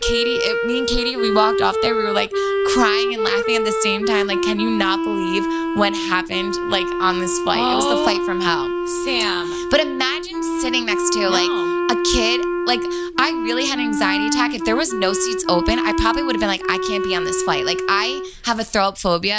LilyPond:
\new Staff \with { instrumentName = "clarinet" } { \time 4/4 \tempo 4 = 105 ais'2 g'4 a'4 | g'4. a'16 ais'16 a'4 g'8 f'8 | e'2. f'4~ | f'1~ |
f'2 e'4 f'4~ | f'2. e'4 | d'4. e'8 fis'4 e'4~ | e'4 fis'2. | }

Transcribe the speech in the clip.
Katie, it, me and Katie, we walked off there. We were like crying and laughing at the same time. Like, can you not believe what happened like on this flight? It was the Oh. flight from hell. Sam. But imagine sitting next to like a kid. Like I really had an anxiety attack. If there was no seats open, I probably would have been like, I can't be on this flight. Like I have a throw up phobia.